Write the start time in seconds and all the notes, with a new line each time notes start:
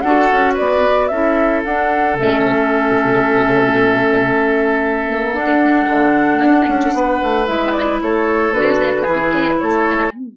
0.00 D4 F#4 A4 F#5
0.32 C#4
0.53 B3 B4 D5
1.08 C#4 E4 A4 E5
1.64 D4 F#5
2.17 A3 C#4 E5
5.32 D4 F#5
5.87 D3
6.39 D4
6.67 C#4
6.93 B3 B4
7.22 A3
7.46 G#3 E4 E5
7.71 D5
8.01 A3 A4 C#5
8.53 D3 F#4 B4
9.02 E3 E4 G#4
9.59 A3 A4 C#5